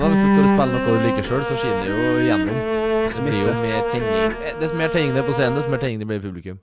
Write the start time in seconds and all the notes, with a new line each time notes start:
0.01 G3
0.62 C4
1.26 A#3
1.86 D#4
2.49 A3
3.11 A#3
4.00 A3
4.32 A#3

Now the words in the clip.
da Hvis du står og spiller noe du liker sjøl, så skiner det jo gjennom. Det blir jo mer tenning Eh, Dess mer tenning det er på scenen, dess mer tenning det blir i publikum.